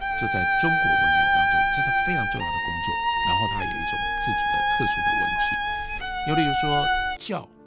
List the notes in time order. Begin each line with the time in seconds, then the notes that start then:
0.00 G5
2.39 A#5
3.59 G#5
6.00 F#5